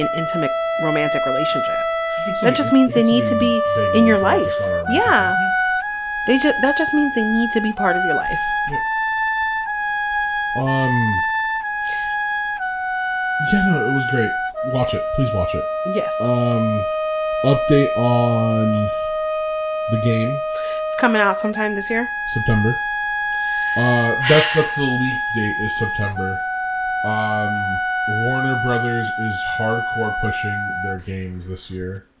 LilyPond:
\new Staff \with { instrumentName = "clarinet" } { \time 4/4 \tempo 4 = 62 e''2. d''4~ | d''4 fis''4 gis''2 | fis''8 gis''8 a''4 gis''4 a''4 | gis''4 fis''2 dis''4~ |
dis''1~ | dis''2~ dis''16 gis''4.~ gis''16~ | gis''2. fis''4~ | fis''1 | }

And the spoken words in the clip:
an intimate romantic relationship. It's That like- just means they need to be in your life. it's not a romantic Yeah. thing. They just that just means they need to be part of your life. Yep. Um. Yeah, no, it was great. Watch it, please watch it. Yes. Um, update on the game it's coming out sometime this year. September. Uh, that's that's the leak date is September. Um, Warner Brothers is hardcore pushing their games this year.